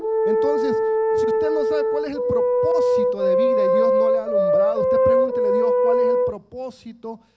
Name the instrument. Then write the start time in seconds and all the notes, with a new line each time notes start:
horn
0.00 A4
2.13 B4
3.17 C5
4.25 D5
4.75 C5
5.28 B4